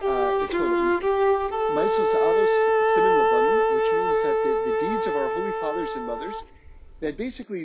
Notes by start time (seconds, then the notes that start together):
0.00 G4
0.52 F4
1.01 G4
1.50 A4